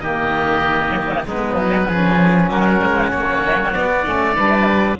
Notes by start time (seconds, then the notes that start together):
0.00 D#3 A#3 G4 D#5
1.25 G#3 B3 D#4 B4
1.56 F#3
1.87 F3 C#4 G#4
2.50 F#3 F#4 A#4
2.81 G#3
3.10 A#3 C#5
3.72 B3 D5
4.04 A3 C#4
4.35 G3 D4 B4